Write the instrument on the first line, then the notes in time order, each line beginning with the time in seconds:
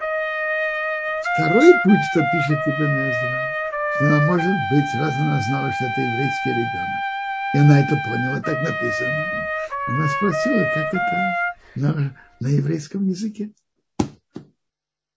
trumpet
0.00 D#5
1.24 F5
1.88 G5
2.18 F5
2.49 D#5
3.71 D5
4.37 G5
8.43 D#5
9.70 C#5
10.30 D#5
10.93 F5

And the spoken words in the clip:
Второй путь, что пишет Ибн что она может быть, раз она знала, что это еврейский ребенок. И она это поняла, так написано. Она спросила, как это на, на еврейском языке.